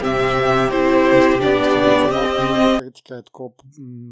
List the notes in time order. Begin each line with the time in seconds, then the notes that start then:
0.00 C3 C4 G4 E5
0.70 C4 E4 C5
1.39 B3 D4 D5
2.09 C4 D#5